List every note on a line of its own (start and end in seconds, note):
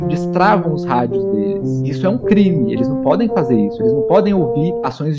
0.00 1.07 F3
1.09 1.61 G3
1.61 2.15 C3
2.22 2.74 G3
2.74 3.28 C4
3.28 3.78 A#3
3.78 4.32 A3
4.37 4.91 A#3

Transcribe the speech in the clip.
e destravam os rádios deles. Isso é um crime, eles não podem fazer fazer isso. Eles não podem ouvir ações